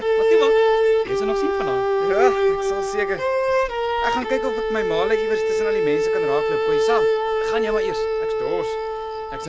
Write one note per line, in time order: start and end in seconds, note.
0.00 1.05 A4
1.07 3.17 G4
3.17 3.69 C5
3.69 4.22 A#4
4.23 9.47 A4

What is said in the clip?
Maar toe maar, jy sal nog sien vanaand. Ja, ek sal seker. Ek gaan kyk of ek my male iewers tussen al die mense kan raakloop. Kom jy saam? Gaan jy maar eers. Ek's dors. Ek's